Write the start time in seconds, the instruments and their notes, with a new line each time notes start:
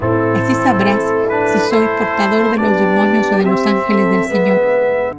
0.00 tuba A2, trombone C4, horn E4, trumpet A4
0.86 tuba A3
1.29 trombone D4, trumpet B4
1.70 trombone E4, horn A4, trumpet C5
2.56 tuba B3, trombone D4, horn G4, trumpet D5
3.43 tuba C4, trombone C4, trumpet E5
3.86 horn A4
4.28 tuba G#3, trombone B3, horn B4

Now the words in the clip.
Así sabrás si soy portador de los demonios o de los ángeles del Señor.